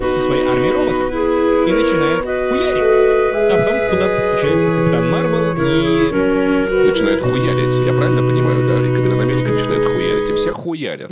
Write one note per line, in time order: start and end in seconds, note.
0.00 2.77 B3
0.00 1.11 D#4
0.00 1.11 F#4
0.00 1.68 B4
1.11 2.22 E4
1.11 1.67 G#4
1.67 2.22 A#4
1.67 2.23 C#5
2.23 3.33 F#4
2.23 5.57 B4
2.23 3.32 D#5
2.78 3.31 A3
3.31 3.86 G#3
3.31 5.55 G#4
3.31 3.87 E5
3.87 4.45 F#3
3.87 4.42 D#5
4.42 5.56 E3
4.42 6.64 C#5
5.56 6.12 C#3
5.56 6.12 E4
5.56 5.83 A#4
5.83 6.11 G#4
6.11 7.22 F#3
6.11 6.66 C#4
6.11 7.20 A#4
6.66 6.94 F#4
6.66 10.53 B4
6.94 7.22 E4
7.20 9.44 B2
7.20 10.53 D#4
7.20 9.42 F#4
9.44 10.53 G#3
9.44 10.53 G#4